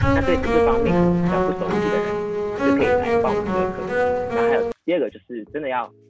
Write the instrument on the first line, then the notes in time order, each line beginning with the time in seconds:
double bass
0.01 C#4
0.21 C4
0.44 A#3
0.87 F3
1.27 F#3
1.71 G#3
2.58 C#4
2.83 B3
3.04 A#3
3.26 G#3
3.46 F#3
3.88 B3
4.30 A#3